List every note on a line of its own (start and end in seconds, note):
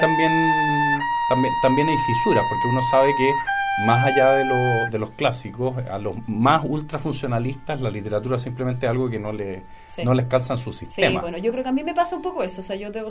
0.00 0.98 A5
0.99 3.45 A#5
3.46 4.90 G5
4.90 12.77 A5